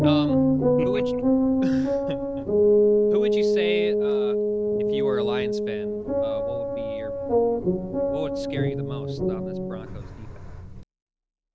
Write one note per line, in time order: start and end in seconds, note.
0.00 0.28 D4
0.28 0.59 C4
0.61 1.22 B3
1.22 1.84 C4
1.84 2.46 C#4
2.47 6.06 G#3
6.07 7.29 C#4
7.29 7.61 A#3
7.64 7.93 F#3
7.93 8.55 C#4
8.56 9.18 C#3
9.19 9.82 F#3